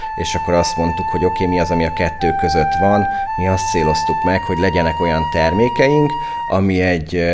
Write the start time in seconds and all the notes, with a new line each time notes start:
0.00 A5
2.18 G5
3.25 A5
4.34 A#5